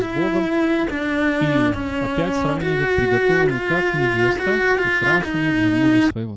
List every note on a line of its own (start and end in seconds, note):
0.00 0.87 E4
0.90 1.74 D4
1.74 2.60 C#4
2.61 3.48 F#4
3.49 4.36 F4
4.38 4.78 F#4
4.78 5.22 F4
5.24 6.11 D#4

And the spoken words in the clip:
с Богом. И опять сравнение идет приготовленный как невеста, украшенная для мужа своего.